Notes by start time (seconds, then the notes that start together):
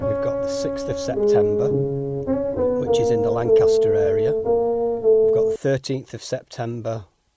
0.00 C#4
1.14 G#3
1.70 C#3
2.26 C#4
2.56 B3
2.86 A#3
3.44 A3
4.45 A#3
5.02 A3